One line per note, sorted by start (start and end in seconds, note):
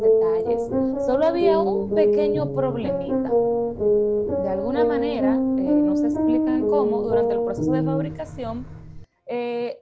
0.00 0.45 A3
0.45 0.69 A#3
0.71 0.93 C4
0.93 1.40 C#4
1.40 1.87 G3
1.90 2.34 G#3
2.34 2.82 C#3
2.83 3.06 C#4
3.09 3.28 C4
3.28 3.76 A#3
3.78 4.26 G#3
4.28 4.74 C#4
4.74 5.19 A#3
5.19 5.66 C4
5.66 6.13 D4
6.15 6.60 D#4
6.60 7.07 G#3
7.09 7.56 A#3
7.57 8.04 D#3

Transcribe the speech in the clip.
detalles. Solo había un pequeño problemita. De alguna manera, eh, no se explican cómo, durante el proceso de fabricación, eh,